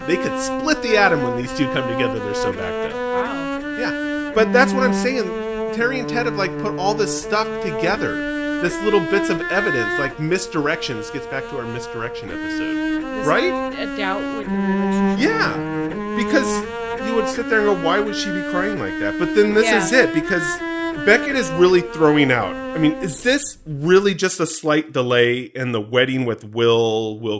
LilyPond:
\new Staff \with { instrumentName = "cello" } { \time 4/4 \tempo 4 = 83 c'4 b4 c'4 b8 a8 | b8 cis'8 d'4 g4 a4 | d2 a4 d'4 | e'4 f'4 ais2~ |
ais4 dis'4 c'4 cis'4 | g4 dis4 gis4 ais8 c'8 | cis'4 d'4 dis'4 e'4 | f'8 e'8 d'8 c'8 ais4 c'4 | }